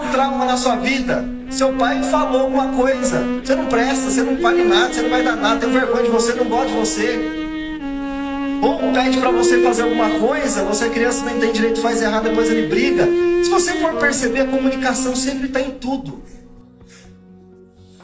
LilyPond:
\new Staff \with { instrumentName = "viola" } { \time 4/4 \tempo 4 = 123 b2. c'4~ | c'2 b4 c'4~ | c'4 f'4 dis'4 cis'8 c'8 | ais4 dis'2. |
cis'2 c'4 f'4 | dis'4 cis'2.~ | cis'4 dis'4 f'2 | dis'8 ais8 c'2. | }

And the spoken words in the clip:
um trauma na sua vida? Seu pai falou alguma coisa. Você não presta, você não vale nada, você não vai dar nada, tem vergonha de você, não gosta de você. Ou pede para você fazer alguma coisa, você criança não entende direito, faz errado, depois ele briga. Se você for perceber, a comunicação sempre está em tudo.